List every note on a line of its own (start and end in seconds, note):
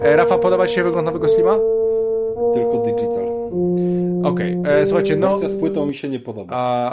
0.00 1.18 A#3
1.18 2.35 A3
2.35 3.50 A#3
3.50 4.68 F3
4.71 5.88 G3